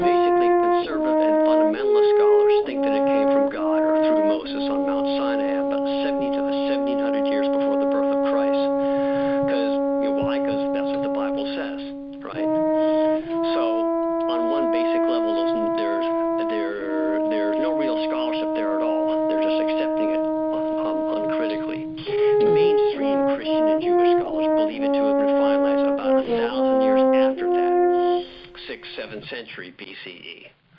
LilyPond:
\new Staff \with { instrumentName = "horn" } { \time 4/4 \tempo 4 = 68 f'4 dis'4 gis'4 cis'4 | dis'4 cis'2.~ | cis'1~ | cis'2 dis'4 e'4~ |
e'2. dis'4~ | dis'1~ | dis'4 gis'4 cis'8 dis'8 f'8 dis'8 | cis'4. c'16 ais16 c'4 f'4 | }